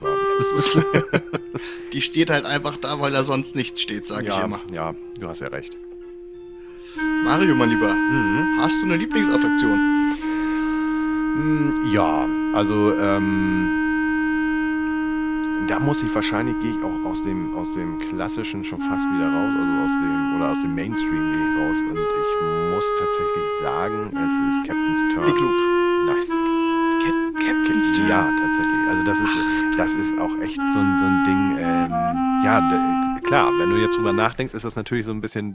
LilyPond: \new Staff \with { instrumentName = "clarinet" } { \time 4/4 \tempo 4 = 56 g'4 f'2.~ | f'2~ f'8 dis'4.~ | dis'8 d'4 dis'2~ dis'8~ | dis'1~ |
dis'4. cis'2 dis'8~ | dis'8 gis'2 cis'8 dis'8 f'8~ | f'8 e'4 dis'2~ dis'8~ | dis'8 cis'4 c'16 ais16 c'4 f'4 | }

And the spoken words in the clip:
war. Das ist, die steht halt einfach da, weil da sonst nichts steht, sage ja, ich immer. Ja, du hast ja recht. Mario, mein Lieber, mhm. hast du eine Lieblingsattraktion? Mm, ja, also ähm, da muss ich wahrscheinlich, gehe ich auch aus dem, aus dem Klassischen schon fast wieder raus, also aus dem, oder aus dem Mainstream gehe ich raus und ich muss tatsächlich sagen, es ist Captain's Turn. Big Loop. Nein. Cap Captain's Turn? Ja, tatsächlich. Also das ist, Ach, das ist auch echt so ein, so ein Ding, ähm, ja, klar, wenn du jetzt drüber nachdenkst, ist das natürlich so ein bisschen